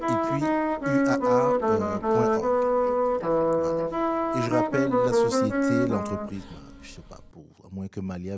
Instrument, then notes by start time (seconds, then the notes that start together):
bassoon
0.00 E4
0.40 D#4
0.80 C#4
1.19 B3
1.61 A3
1.79 G#3
2.01 A3
2.40 B3
3.21 E3
3.90 E4
4.49 D#4
4.71 C#4
4.89 B3
5.10 A#3
5.30 C4
5.48 C#4
5.88 G#3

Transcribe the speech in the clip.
Et puis UAA.org. Et tout à fait. Voilà. Tout à fait. Et je rappelle la société, l'entreprise, bah, je sais pas, pour, à moins que Malia